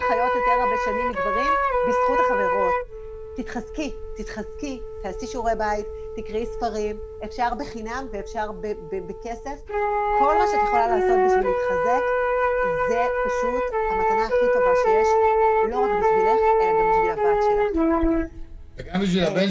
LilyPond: \new Staff \with { instrumentName = "flute" } { \time 4/4 \tempo 4 = 105 b'2 cis''4 b'4~ | b'4 a'2.~ | a'1~ | a'1~ |
a'4 gis'2 fis'4 | b'1 | a'4 b'4 a'4. gis'8 | a'2 gis'4 e'4 | }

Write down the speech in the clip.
חיות יותר הרבה שנים מגברים בזכות החברות. תתחזקי, תתחזקי, תעשי שיעורי בית, תקראי ספרים, אפשר בחינם ואפשר בכסף. כל מה שאת יכולה לעשות בשביל להתחזק, זה פשוט המתנה הכי טובה שיש, לא רק בשבילך, אלא גם בשביל הבת שלך. וגם בשביל אה, הבן